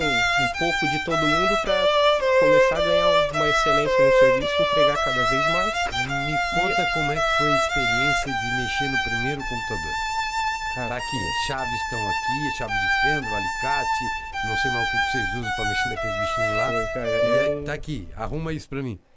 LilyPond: \new Staff \with { instrumentName = "violin" } { \time 4/4 \tempo 4 = 109 f''4 g''4 e''4 d''4 | c''4 d''4 e''4 c''4 | d''4 e''4. f''16 g''16 f''4~ | f''4 e''4 f''4 g''4~ |
g''4 a''2. | ais''4 a''2 g''4 | a''2 g''2 | fis''4 e''2 d''4 | }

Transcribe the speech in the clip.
um, um pouco de todo mundo para começar a ganhar um, uma excelência no serviço, entregar cada vez mais. Me conta e... como é que foi a experiência de mexer no primeiro computador. Cara, tá aqui, chaves estão aqui, chave de fenda, alicate, não sei mais o que vocês usam para mexer naqueles bichinhos lá. Foi, cara. E é, um... tá aqui, arruma isso para mim.